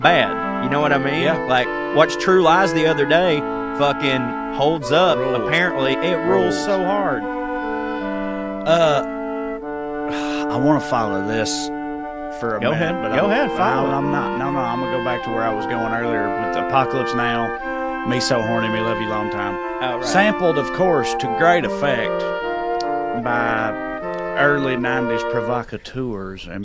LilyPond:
<<
  \new Staff \with { instrumentName = "flute" } { \time 4/4 \tempo 4 = 75 a'2 b'2 | a'2 d''4 e''4 | fis''2 e''2 | fis''1 |
g''4 a''2 g''4 | f''4 g''2 a''4~ | a''2 g''4 d''4 | f''4 dis''2 d''4 | }
  \new Staff \with { instrumentName = "oboe" } { \time 4/4 e'4 a'2 gis'4 | e'2 b'4 a'4~ | a'4 b'2 a'4~ | a'1 |
c''4. ais'8 c''4. ais'8 | a'4 d''4 c''2~ | c''4 d''4. c''8 ais'4~ | ais'4 a'8 g'8 a'4 ais'4 | }
  \new Staff \with { instrumentName = "clarinet" } { \time 4/4 c'2 f'4 e'8 d'8 | cis'2 fis'4 e'4 | d'2. cis'4 | d'1 |
e'4 f'2 e'4 | f'2 e'4 f'4~ | f'2. g'4 | f'4 dis'4 f'2 | }
  \new Staff \with { instrumentName = "bassoon" } { \time 4/4 a8 g8 f8 e8 d4 e4 | a,4 a4 b4 cis'4 | d'8 cis'8 b8 a8 g4 a4 | d2. d'4 |
c'8 ais8 a8 g8 f4 c4 | d'8 c'8 ais4 c'4 f4 | f'8 e'8 d'8 c'8 ais8 a8 g8 f8 | dis8 d8 c4 f4 ais4 | }
>>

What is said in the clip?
bad. You know what I mean? Yeah. Like watch True Lies the other day. Fucking holds up. Rules. Apparently, it rules. Rules. so hard. Uh, I want to follow this for a Go minute, ahead. but Go I'm, ahead. Follow no. I'm not. No, no, I'm gonna go back to where I was going earlier with Apocalypse Now. Me so horny, me love you long time. Oh right. Sampled, of course, to great effect by early '90s provocateurs and